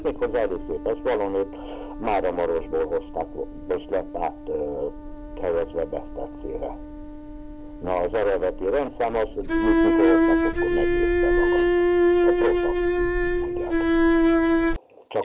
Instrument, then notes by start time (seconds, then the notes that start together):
viola
0.00 D4
9.48 E4
10.55 F4
13.69 E4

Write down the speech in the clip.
még hozzá elég szép, ezt valami már a Marosból hozták, és lett át helyezve Besztercére. Na, az eredeti rendszám az, hogy mikor hozták, akkor megnéztem magam. Uh-huh. A Protaxi, így mondják. Csak